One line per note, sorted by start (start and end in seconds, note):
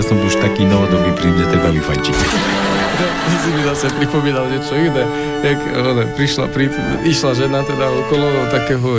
0.00 0.28 A3
0.00 0.58 E4
0.00 1.18 A4
0.00 0.56 C#5
0.28 0.57 G3
0.58 1.17 F#3
0.58 1.45 D4
0.58 1.16 D5
1.16 1.73 E3
1.16 1.75 G4
1.16 1.74 E5
1.45 1.74 C#4
1.73 2.32 D3
1.73 2.93 D4
1.73 2.32 F#4
1.73 2.32 F#5
2.32 2.92 G3
2.32 2.90 B4
2.32 3.48 E5
2.92 3.50 A3
2.92 3.49 C#4
2.92 7.57 A4
3.49 6.41 D3
3.49 6.96 D4
3.49 6.70 F#5
6.41 7.00 D4
6.70 6.96 G5
6.96 7.58 C#4
6.96 7.54 E4
6.96 8.13 A5
7.57 8.14 A3
7.57 8.73 A4
7.57 8.15 C#5
8.14 8.72 D4
8.14 8.74 D5
8.14 8.73 F5